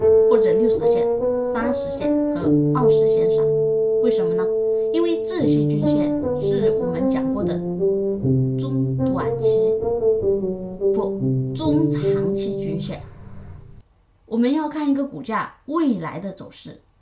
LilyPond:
\new Staff \with { instrumentName = "tuba" } { \time 4/4 \tempo 4 = 150 a2 ais4 b4 | cis'4 d'4 d4 a4~ | a1~ | a4. d4 d'4 b8 |
g8 a8 b8 c'4 f4 g8~ | g8 c2 c'8 ais8 a8~ | a8 ais8 a8 g8 fis4 g4 | c4 d4 g2 | }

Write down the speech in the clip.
或者六十线、三十线和二十线上，为什么呢？因为这些均线是我们讲过的中短期，不中长期均线。我们要看一个股价未来的走势，